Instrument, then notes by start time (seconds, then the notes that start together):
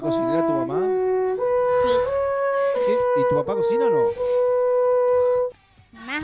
horn
0.01 E4
0.69 F#4
1.38 B4
2.05 C#5
2.74 B4
3.45 A#4
4.16 B4